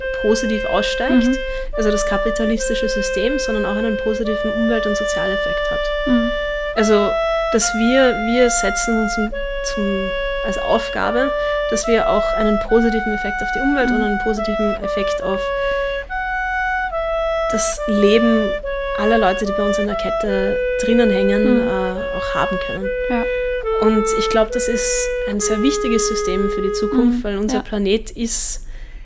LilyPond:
\new Staff \with { instrumentName = "clarinet" } { \time 4/4 \tempo 4 = 71 c''2 d''4 c''4~ | c''4 d''2. | e''4 f''2 cis''4~ | cis''4 d''4 e''4 fis''4~ |
fis''4 e''8 d''8 cis''4 fis''4 | e''4 d''4 cis''4 d''8 e''8 | b'2 cis''4 b'4 | a'4 b'4 gis'2 | }